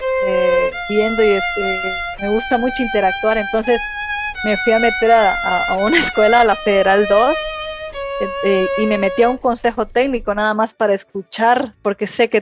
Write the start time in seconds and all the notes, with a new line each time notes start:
0.00 C5
0.71 F5
2.18 G5
3.63 G#5
4.34 F#5
5.04 F5
5.78 F#5
6.13 F5
6.48 D#5
7.93 C#5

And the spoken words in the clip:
eh, viendo y eh, me gusta mucho interactuar. Entonces me fui a meter a, una escuela, a la Federal 2, eh, y me metí a un consejo técnico nada más para escuchar, porque sé que